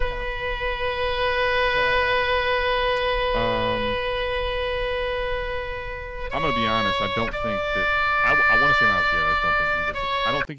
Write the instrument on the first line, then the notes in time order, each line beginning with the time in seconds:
oboe
0.00 B4
6.30 C#5
7.32 D5
9.94 C#5